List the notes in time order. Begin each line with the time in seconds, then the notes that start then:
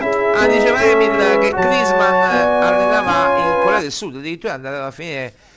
0.00 C#4 E4 G#4 E5
0.39 B3 D#4
0.78 A3 C#4 A4
1.15 G#3 B4
1.51 F#3 F#4 C#5 A5
2.29 B3 D5 G#5
3.05 C#4 F4 C#5
3.41 B4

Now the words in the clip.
Ah, diceva Emil che Clisman allenava in Corea del Sud, addirittura andava alla fine